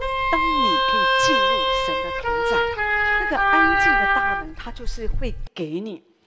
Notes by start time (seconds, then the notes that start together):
0.00 C5
2.23 A#4
2.76 G#4
3.36 G4